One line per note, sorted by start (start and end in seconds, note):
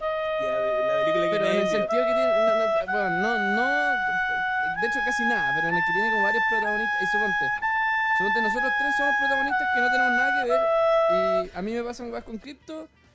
0.00 1.87 D#5
1.87 2.82 E5
2.86 4.75 F#5
4.75 5.70 G#5
5.70 6.64 A5
6.64 7.59 G#5
7.61 8.56 A5
8.56 9.49 G#5
9.49 10.45 F#5
10.48 11.43 E5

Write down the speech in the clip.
Ya, la película que Pero en el sentido que tiene. no, no, bueno, no, no. De hecho, casi nada, pero en el que tiene como varios protagonistas. Y suponte. Suponte, nosotros tres somos protagonistas que no tenemos nada que ver. Y a mí me pasan guas con Crypto.